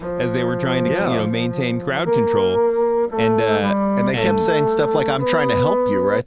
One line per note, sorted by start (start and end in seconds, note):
0.00 2.05 F3
2.05 3.08 A#3
3.10 3.61 A3
3.61 4.12 G3
4.15 5.18 A3
5.18 6.21 B3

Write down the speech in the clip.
as they were trying to yeah. you know maintain crowd control. And uh, and they and, kept saying stuff like "I'm trying to help you," right?